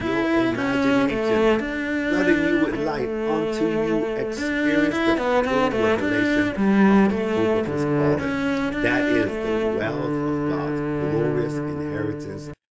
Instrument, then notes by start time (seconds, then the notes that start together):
cello
0.00 E4
0.55 C#4
1.09 A3
1.59 D4
2.74 A3
4.37 D4
4.91 E4
5.17 B3
5.44 C4
5.71 A3
5.99 D4
6.56 G3
7.10 A3
7.66 D3
8.18 C#4
8.72 D4
9.27 A3
9.82 D3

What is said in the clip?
your imagination flooding you with light until you experience the full revelation of the hope of his calling. That is the wealth of God's glorious inheritance